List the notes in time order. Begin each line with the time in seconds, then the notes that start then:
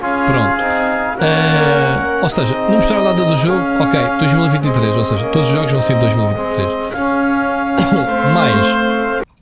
0.00 C#4 F4 G#4 F5
0.57 C4 D#4
1.16 A#3 C#4 A#4 F#5
2.31 C4 D#4 G#4 D#5
3.45 C#4 F5
4.62 G#3 C4 D#5
5.15 A#3 C#4
5.75 C4 D#4
6.35 G#3 C4
6.92 C#4 F5
8.06 A3 C4 C5